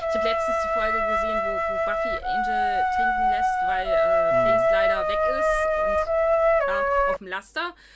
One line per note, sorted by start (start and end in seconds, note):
0.00 2.20 E5
2.21 3.84 F#5
3.84 4.94 E5
4.94 6.04 D#5
6.05 6.60 E5
6.60 7.15 C#5